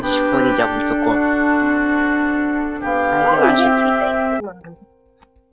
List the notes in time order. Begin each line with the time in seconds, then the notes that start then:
0.00 B3 D4 G4
0.07 B4
0.30 C4
0.54 D4 A4
1.09 F#4
2.80 B3 G4 F5
3.35 C4 E5